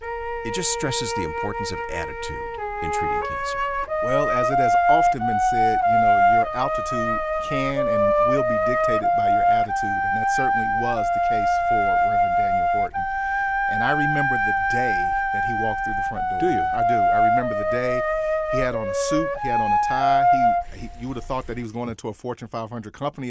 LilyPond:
\new Staff \with { instrumentName = "flute" } { \time 4/4 \tempo 4 = 93 ais'1 | gis'4 cis''4 dis''4 f''4 | fis''4 f''4 dis''2 | d''4 dis''4 f''4 g''4~ |
g''4 f''2. | g''1~ | g''4 fis''4 f''4 dis''4~ | dis''4 cis''4 gis''4 f''4 | }